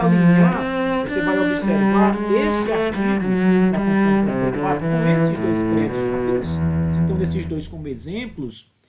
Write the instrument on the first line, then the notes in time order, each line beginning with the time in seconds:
cello
0.00 F3
0.52 C4
1.08 D4
1.61 G3
2.13 G#3
2.66 A3
2.94 G3
3.20 F#3
3.75 G3
4.26 C3
4.54 D3
4.80 E3
5.36 A2
5.88 B2
6.43 E2